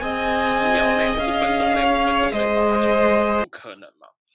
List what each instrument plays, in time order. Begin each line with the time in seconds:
0.00 cello C4, viola G#4, violin D#5 G#5
1.18 cello C#4, violin F5
1.74 violin C#5
2.31 cello G#3, violin C5 D#5